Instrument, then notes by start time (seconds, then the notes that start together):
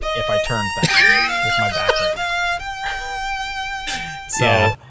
violin
0.02 D#5
0.45 A#5
0.86 G5
1.28 F5
1.71 D#5
2.16 F5
2.59 G5
4.31 A5